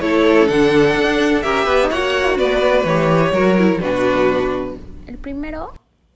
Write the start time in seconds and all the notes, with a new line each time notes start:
0.00 A3 E4 A4 C#5
0.48 D3 D4 F#5
0.95 D4
1.42 C#4 G4 A#4 E5
1.64 B3 B4
1.90 A#3 F#4 C#5 F#5
2.36 B3 B4 D5
2.84 E3 G4 C#5
3.32 F#3 F#4 A#4
3.57 E4
3.80 B2 D4 F#4 B4